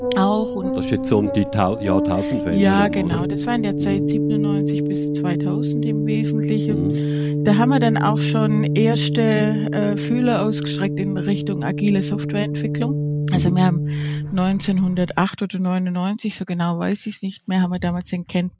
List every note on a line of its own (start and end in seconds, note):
0.00 0.61 B3
0.61 1.23 C4
1.23 1.84 C#4
1.84 3.08 D4
3.11 14.24 D3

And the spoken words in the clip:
auch. Und das ist jetzt so um die Tau Jahrtausendwende. Ja, genau. Oder? Das war in der Zeit mhm. 97 bis 2000 im Wesentlichen. Mhm. Da haben wir dann auch schon erste äh, Fühler ausgestreckt in Richtung agile Softwareentwicklung. Also mhm. wir haben 1908 oder 99, so genau weiß ich es nicht mehr, haben wir damals den Kent